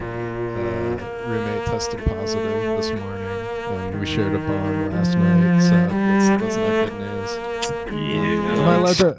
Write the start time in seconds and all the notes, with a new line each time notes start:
0.00 A#2
1.00 A#3
1.99 A3
2.97 A#3
3.93 D#3
4.91 F3
5.90 G3
6.39 A3
6.88 A#3
7.89 G#3